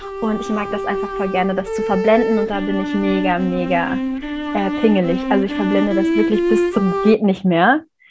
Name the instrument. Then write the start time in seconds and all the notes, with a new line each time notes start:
viola
0.00 G4
1.65 A4
2.52 D4
3.34 C4
4.21 D4
5.01 C4
5.48 D4
5.89 E4
6.31 F4
6.71 G4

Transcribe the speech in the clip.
und ich mag das einfach voll gerne, das zu verblenden und da bin ich mega, mega äh, pingelig. Also ich verblende das wirklich bis zum geht nicht mehr.